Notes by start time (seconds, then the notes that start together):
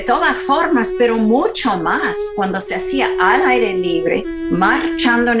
0.00 F#4
1.61 G#4
2.66 F#4
4.24 E4